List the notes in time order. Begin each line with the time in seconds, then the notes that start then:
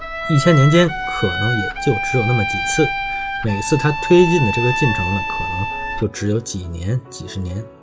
0.00 E5
0.88 F#5
1.75 G5
3.47 A5